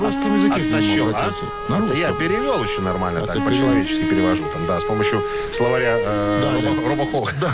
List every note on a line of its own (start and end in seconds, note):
0.00 0.55 C#4
0.56 1.11 D#4
1.14 3.34 G#4
3.34 3.84 C#4
3.84 4.39 D#4
4.41 5.51 G#4
5.53 6.07 A#4
6.07 7.17 D#4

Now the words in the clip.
русском языке к нему оттащил, а? На Это я русском. перевел еще нормально, Это так, пере- по-человечески перевожу. Там, да, с помощью словаря э, Далее. Роба, Роба Хол-